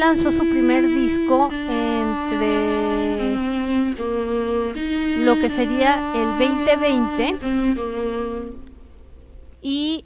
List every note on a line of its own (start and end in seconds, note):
0.00 1.50 E4
1.50 3.18 D4
3.18 3.94 C4
3.98 4.74 A#3
4.75 5.49 D#4
5.49 7.39 D4
7.42 7.76 C4
7.76 8.52 A#3